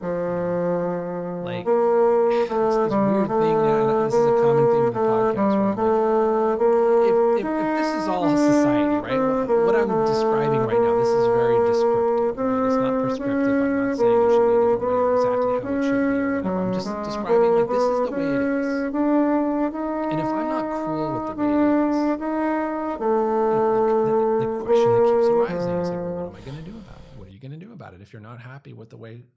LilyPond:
\new Staff \with { instrumentName = "bassoon" } { \time 4/4 \tempo 4 = 73 f2 ais4 a8 g8 | a4 ais4 a8 g8 a4 | ais4 dis'4 d'4 c'8 ais8 | a4 ais2 c'4 |
cis'4 ais4 b4 cis'4 | fis8 gis8 ais8 b8 cis'4 d'4 | dis'2 d'4 dis'4 | a2 ais4 f4 | }